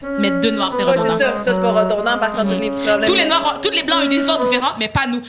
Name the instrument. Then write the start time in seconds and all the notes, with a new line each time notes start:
bassoon
0.02 C#4
0.70 B3
0.96 A3
1.21 G#3
1.46 F#3
1.96 G#3
2.41 C#3
3.86 C#4
4.36 B3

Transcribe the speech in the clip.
Mais deux noirs, c'est ouais redondant. c'est ça ça c'est pas redondant par contre tous les petits problèmes Tous les noirs, tous les blancs ont eu des histoires différentes, mais pas nous.